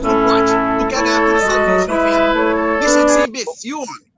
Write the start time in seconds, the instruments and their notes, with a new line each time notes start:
0.00 bassoon A2, clarinet C#4, oboe E4, flute A4
0.92 bassoon A3, clarinet E4, oboe A4, flute C#5
1.39 bassoon G#3, clarinet F#4, flute D#5
1.65 bassoon F#3
1.87 bassoon G#3, clarinet E4, oboe B4, flute E5
2.33 bassoon A3, flute C#5
2.55 oboe A4
2.80 bassoon B3, clarinet D4, flute D5
3.07 oboe G#4